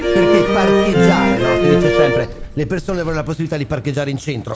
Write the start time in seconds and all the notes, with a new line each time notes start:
0.00 A#3 F4 A#4 D5
0.22 G#3
0.46 G3 G4 D#5
0.91 F3 C4 A4 F5
1.14 G3 A#4
1.37 A3 F4 C5 D#5
1.60 F3 A4
1.81 A#3 A#4 D5